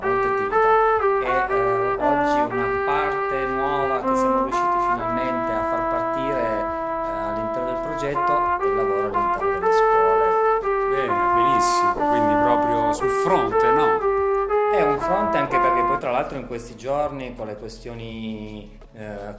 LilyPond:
\new Staff \with { instrumentName = "trombone" } { \time 4/4 \tempo 4 = 120 g'4 a'4 g'8 fis'8 g'4 | d'4 g'2. | c'4 f'4 e'2~ | e'1~ |
e'16 f'4 g'4 f'8 g'8 a'8.~ | a'4~ a'16 g'4 f'4.~ f'16 | d'2 g'4 a'4 | g'4 gis'4 e'4 f'4 | }